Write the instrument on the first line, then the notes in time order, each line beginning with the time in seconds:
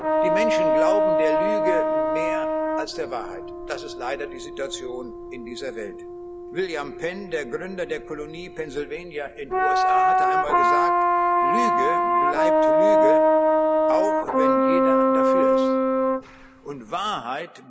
trombone
0.00 D#4
2.85 F4
9.51 F#4
10.51 F4
12.35 D#4
14.32 C4